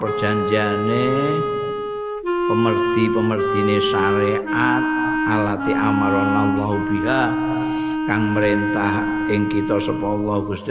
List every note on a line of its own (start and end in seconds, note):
0.03 2.23 G#4
2.23 3.34 F4
3.34 4.43 G4
4.43 5.55 D#4
5.55 6.66 C#4
6.67 10.53 D#4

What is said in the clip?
perjanjiane pemerdi-pemerdine syariat alati amaranallahu biha kang merintah ing kita sapa Allah Gusti